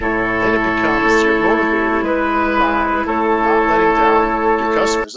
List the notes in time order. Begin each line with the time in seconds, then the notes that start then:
0.00 A2 E4 A4 C#5
1.03 A3
2.02 G#3 B4
3.06 A3 A4 C#5